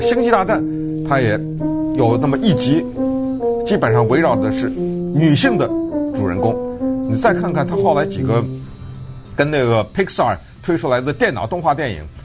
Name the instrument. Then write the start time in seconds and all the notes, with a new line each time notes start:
tuba
0.00 A#3
0.45 D#3
1.60 D#4
2.05 C4
2.48 B3
2.96 C4
3.39 A#3
3.86 A3
4.08 F3
4.31 C4
4.75 F3
5.44 F4
5.66 E4
5.91 D4
6.12 C4
6.35 B3
6.79 C4
7.26 F3
7.71 G3
8.16 C3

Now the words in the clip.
《星际大战》它也有那么一集。基本上围绕的是女性的主人公。你再看看他后来几个 跟那个 Pixar 推出来的电脑动画电影，